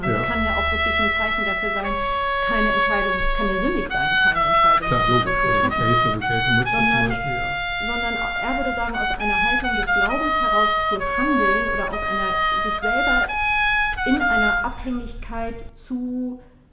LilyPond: \new Staff \with { instrumentName = "oboe" } { \time 4/4 \tempo 4 = 131 e''1 | cis''1~ | cis''8 fis''4 e''4 dis''4 cis''8~ | cis''8 dis''4 fis''4 gis''4 f''8~ |
f''2.~ f''8 fis''8 | gis''4 fis''8 f''8 dis''2 | cis''2 dis''2 | f''4 gis''4. fis''8 f''4 | }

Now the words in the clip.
Und Ja. es kann ja auch wirklich ein Zeichen dafür sein, keine Entscheidung, es kann ja sündig sein, keine Entscheidung Klar, zu, logisch. zu Und ich treffen. helfe, wo ich helfen müsste zum Sondern- Beispiel. Ja. sondern er würde sagen, aus einer Haltung des Glaubens heraus zu handeln oder aus einer sich selber in einer Abhängigkeit zu